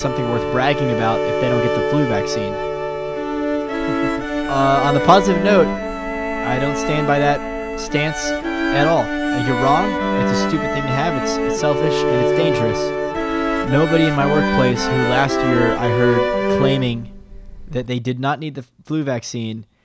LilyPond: <<
  \new Staff \with { instrumentName = "violin" } { \time 4/4 \tempo 4 = 114 d''1~ | d''2. e''4 | fis''2 e''2~ | e''2. fis''4 |
g''4 fis''2 e''4~ | e''2 d''2~ | d''4 e''4 fis''4 g''4 | fis''4 e''4 d''2 | }
  \new Staff \with { instrumentName = "violin" } { \time 4/4 a'1~ | a'1~ | a'4 b'2 a'4~ | a'1~ |
a'2 b'2 | a'1~ | a'2. b'4 | a'4 g'8 a'8 b'2 | }
  \new Staff \with { instrumentName = "viola" } { \time 4/4 fis'1~ | fis'2. e'4 | d'2. cis'4~ | cis'2. d'4 |
e'4 d'2.~ | d'4 cis'4 fis'2~ | fis'4 e'4 d'2 | c'8 d'8 e'4 fis'4 g'4 | }
  \new Staff \with { instrumentName = "cello" } { \time 4/4 d1~ | d2 d'4 cis'4 | d'8 cis'8 b8 a8 g4 a4~ | a2. d'4 |
cis'4 d'4 b4 g4 | a2 d2~ | d4 cis'4 d'4 g4 | a8 b8 c'4 b4 g4 | }
>>